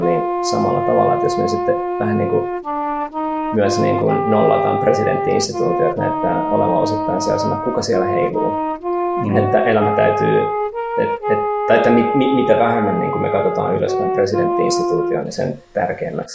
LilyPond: \new Staff \with { instrumentName = "saxophone" } { \time 4/4 \tempo 4 = 126 f'1~ | f'4. d'4 dis'4 f'8~ | f'8 g'2. f'8~ | f'8 dis'2.~ dis'8~ |
dis'8 f'4 dis'4 f'4 fis'8~ | fis'8 gis'2 ais'4 gis'8~ | gis'1~ | gis'4 fis'4 f'2 | }